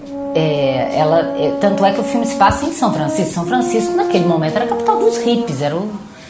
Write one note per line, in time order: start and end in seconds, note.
0.00 2.76 C#4
2.76 3.31 D#4
3.37 4.40 F4
4.40 5.52 A#3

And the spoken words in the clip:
é, ela, é, tanto é que o filme se passa em São Francisco. São Francisco naquele momento era a capital dos hippies, era, o,